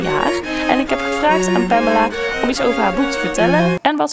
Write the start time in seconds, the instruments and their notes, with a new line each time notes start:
0.00 cello A#3, viola F#4, violin C#5 F#5
0.19 viola F4, violin A#5
0.43 cello C4, viola D#4, violin D#5 G#5
0.87 cello C#4, viola G#4, violin C#5 F5
1.27 cello F#3, viola F#4, violin A#5
1.45 viola F4
1.68 cello G#3, viola D#4, violin C5 G#5
2.10 cello A#3, viola A#4, violin C#5 F#5
2.31 cello C4, violin D#5
2.54 cello C#4, viola G#4, violin C#5 F5
2.92 cello A#3, viola C#4, violin F#5
3.16 viola D#4
3.35 cello F3, viola F4, violin G#5
3.58 viola F#4, violin C5